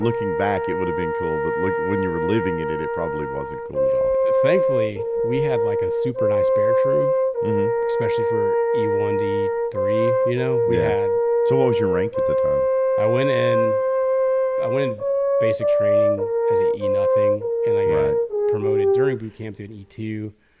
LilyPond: \new Staff \with { instrumentName = "horn" } { \time 4/4 \tempo 4 = 100 ais'1~ | ais'2~ ais'16 c''4.~ c''16~ | c''16 ais'2 c''4.~ c''16~ | c''16 ais'2.~ ais'8.~ |
ais'16 c''4 ais'2~ ais'8.~ | ais'16 c''2.~ c''8.~ | c''4 cis''4 d''4 ais'4 | c''4 ais'4. gis'8 g'4 | }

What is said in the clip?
Looking back, it would have been cool, but look when you were living in it, it probably wasn't cool at all. thankfully we had like a super nice barracks room, mm-hmm. especially for E one D three. You know, we Yeah. had So, what was your rank at the time? I went in, I went in basic training as a E nothing, and I got Right. promoted during boot camp to an E two,